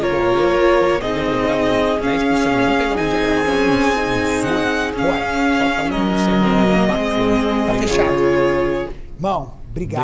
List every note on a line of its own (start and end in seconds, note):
0.00 1.01 A#3
0.00 0.98 F4
0.00 0.99 A#4
0.00 1.01 C#5
1.01 1.98 C4
1.01 2.00 D#4
1.01 5.90 G#4
1.01 1.99 D#5
1.98 2.97 C#4
1.98 2.94 C#4
1.98 2.97 F5
2.94 4.93 C4
2.94 3.44 D#4
2.94 4.42 G#5
3.45 3.94 C#4
3.96 4.94 D#4
4.42 4.91 F#5
4.93 5.91 C#4
4.93 6.42 C#4
4.93 5.90 F5
5.90 6.94 F#3
5.90 6.89 A#4
5.90 7.87 D#5
6.42 6.66 C4
6.67 6.90 A#3
6.90 7.86 G#3
6.90 7.88 C4
6.90 8.91 G#4
7.86 8.85 C#3
7.86 8.88 F4
7.86 8.88 C#5